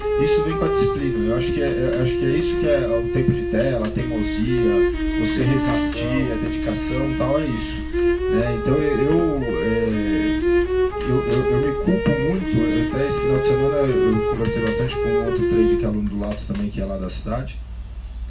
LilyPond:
\new Staff \with { instrumentName = "viola" } { \time 4/4 \tempo 4 = 121 gis'4 g'4 f'2~ | f'1 | dis'4 f'4 dis'4 d'4 | dis'1 |
f'8 fis'8 gis'2 ais'4 | dis'4 f'8 fis'8 gis'2 | ais'4 dis'4 gis'2 | fis'8 gis'8 ais'4 gis'8. fis'16 f'4 | }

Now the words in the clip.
isso vem com a disciplina. Eu acho que é, eu acho que é isso que é o tempo de tela, a teimosia, você resistir, a dedicação tal, é isso. Né? Então, eu, é, eu, eu, eu me culpo muito, até esse final de semana eu, conversei bastante com um outro trade que é aluno do Latos também, que é lá da cidade.